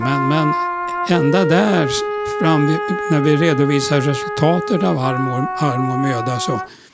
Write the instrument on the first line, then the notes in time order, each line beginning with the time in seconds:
trombone
0.00 F4
1.11 A#4
1.65 G#4
5.02 F#4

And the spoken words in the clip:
Men, men ända där, fram, när vi redovisar resultatet av arm och, arm och möda så,